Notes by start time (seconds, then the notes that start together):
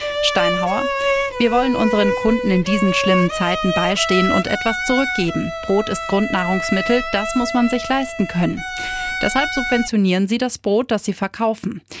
0.00 D5
0.66 C#5
1.30 B4
2.65 C#5
3.28 D#5
3.96 E5
4.44 F#5
5.27 E5
8.56 F#5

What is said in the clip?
Steinhauer, wir wollen unseren Kunden in diesen schlimmen Zeiten beistehen und etwas zurückgeben. Brot ist Grundnahrungsmittel, das muss man sich leisten können. Deshalb subventionieren sie das Brot, das sie verkaufen.